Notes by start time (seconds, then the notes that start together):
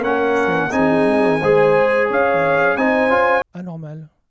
0.00 A#3 C#4 A#4 F#5
0.71 C4 D#4 G#4 G#5
1.40 G#3 G#4 C5
2.08 C#4 C#5 F5
2.76 C4 D#4 C5 G#5
3.08 C#4 F4